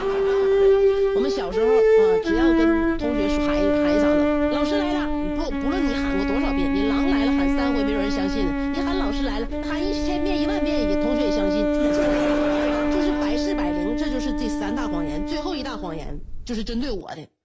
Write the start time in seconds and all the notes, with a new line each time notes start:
0.00 G4
1.52 A4
2.24 E4
2.99 D4
5.49 C#4
9.49 D4